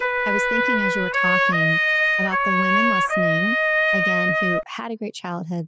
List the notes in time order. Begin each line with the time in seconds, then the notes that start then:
0.00 B4
1.13 C#5
1.51 D#5
2.31 C#5
3.09 D#5